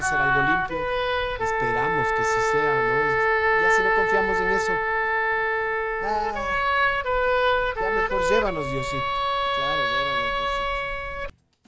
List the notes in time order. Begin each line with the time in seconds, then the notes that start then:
0.00 F#4
0.69 B4
1.39 A4
6.35 C#5
7.04 B4
7.75 A4
8.09 B4
8.46 C#5